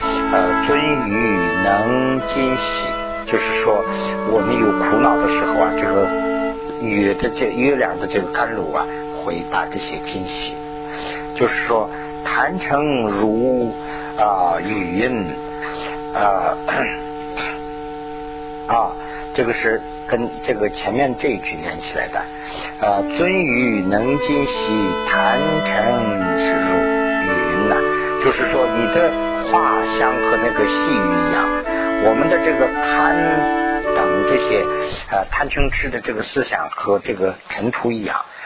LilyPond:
<<
  \new Staff \with { instrumentName = "flute" } { \time 4/4 \tempo 4 = 55 a'4 cis''4 e''4 cis''4 | d''4 e''4 fis''2~ | fis''1~ | fis''1~ |
fis''1~ | fis''2. e''4~ | e''4 d''4 e''4 cis''4 | d''4 e''4 fis''4 d''4 | }
  \new Staff \with { instrumentName = "oboe" } { \time 4/4 e'4 a'4 b'4 a'4~ | a'1~ | a'1~ | a'1~ |
a'1~ | a'2 b'2 | a'2 b'4 a'4~ | a'8 gis'8 a'2. | }
  \new Staff \with { instrumentName = "clarinet" } { \time 4/4 cis'4 e'2. | d'4. cis'8 d'2~ | d'1~ | d'1~ |
d'1~ | d'1 | cis'4 fis'4 e'2 | d'4 e'4 d'8 e'8 fis'4 | }
  \new Staff \with { instrumentName = "bassoon" } { \time 4/4 a,4 a4 gis4 a8 g8 | fis8 d8 a4 d2~ | d1~ | d1~ |
d1~ | d4 d'8 cis'8 b8 a8 g4 | a4 d4 gis4 a4 | b4 cis'4 d'4 d4 | }
>>